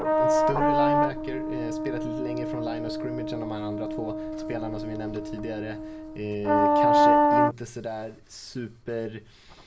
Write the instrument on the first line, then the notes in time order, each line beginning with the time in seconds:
trombone
0.00 D#4
0.58 D4
1.09 D#4
6.44 D4